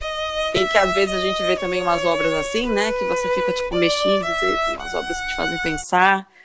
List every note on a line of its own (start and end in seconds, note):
0.01 0.54 D#5
0.54 1.06 E5
1.06 1.57 D#5
1.57 2.63 C#5
2.64 3.70 B4
3.72 4.23 D5
4.23 4.76 E5
4.79 5.84 F#5